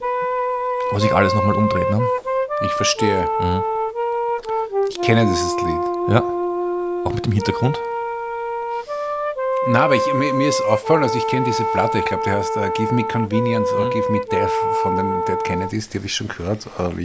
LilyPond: \new Staff \with { instrumentName = "saxophone" } { \time 4/4 \tempo 4 = 122 b'2 c''2 | b'8 c''8 d''4 a'2 | ais'4 a'8 g'8 f'2~ | f'2. ais'4~ |
ais'2 d''4 c''4~ | c''2 a'2~ | a'2. b'4~ | b'4 a'2. | }